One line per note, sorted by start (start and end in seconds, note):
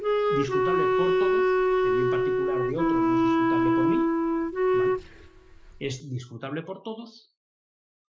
0.00 0.45 G#4
0.48 2.73 F#4
2.74 4.52 E4
4.52 4.97 F#4